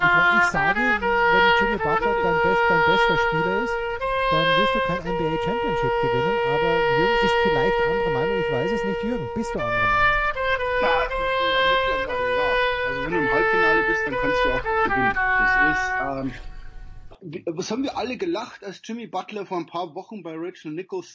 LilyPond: \new Staff \with { instrumentName = "oboe" } { \time 4/4 \tempo 4 = 119 f'4 g'8 gis'8 ais'4. a'8 | ais'1 | c''2 ais'2~ | ais'1~ |
ais'2. d''4~ | d''8 c''8 b'4 c''2 | b'2 a'2 | b'4 a'8 g'8 fis'2 | }